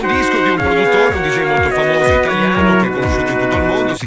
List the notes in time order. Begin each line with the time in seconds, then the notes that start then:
0.00 D#4 F#4 C5 F#5
0.57 C#4 G#4 C#5 F5
0.85 B3
1.11 A#3 F#4 F#5
1.44 F5
1.70 B3 D#5
2.01 B4
2.27 F#3 C#5
2.56 E4 A#4
2.83 B2 D#4 F#4 B4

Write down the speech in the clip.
un disco di un produttore, un DJ molto famoso italiano che è conosciuto in tutto il mondo, si